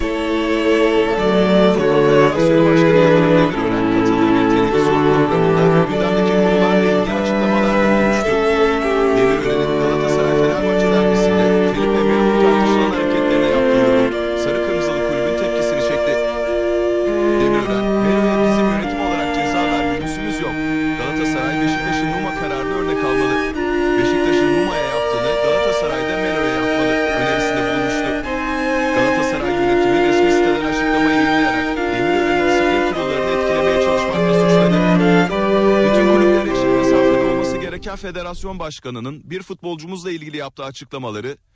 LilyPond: <<
  \new Staff \with { instrumentName = "violin" } { \time 4/4 \tempo 4 = 51 cis''4 d''8 cis''8 b'4 a'4~ | a'4 d''4 e''2 | d''2 ais'4 c''4 | d''2. dis''4 |
f''4 g''2~ g''8 gis''8 | ais''2 g''2 | gis''4 f''4 g''4 f''4 | dis''4 d''8 dis''16 f''16 d''4 c''4 | }
  \new Staff \with { instrumentName = "violin" } { \time 4/4 a'4. fis'8 gis'4 e'4 | fis'8 g'8 a'4 b'4 a'8 g'8 | fis'4 a'4 g'4 f'4~ | f'2 ais'2~ |
ais'1~ | ais'4 d''4 dis''2 | c''4 ais'2~ ais'8 b'8 | c''4. b'16 a'16 b'4 g'4 | }
  \new Staff \with { instrumentName = "viola" } { \time 4/4 e'4 a4 e'8 d'8 cis'4 | d'2. cis'4 | a4 d'4. dis'8 d'8 c'8 | ais2 f'4 g'4 |
d'4 dis'2 g'4 | f'4 ais'2. | dis'4 f'4 dis'4 f'4 | g'4 gis'8 d'8 g'8 f'8 e'4 | }
  \new Staff \with { instrumentName = "cello" } { \time 4/4 a4 fis8 d8 e4 a,4 | d8 e8 fis4 g4 a4 | d4 fis4 g4 a4 | ais2~ ais8 gis8 g4 |
ais4 dis2 dis'4 | d'4 ais4 dis'4 d'4 | c'4 d'4 dis'4 d'4 | c'4 f4 g4 c4 | }
>>